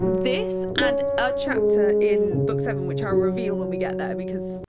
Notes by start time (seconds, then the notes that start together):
0.00 F#3
0.78 C#4
1.53 G#3
2.32 C#3
3.09 F#3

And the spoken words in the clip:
This and a chapter in book seven, which I'll reveal when we get there because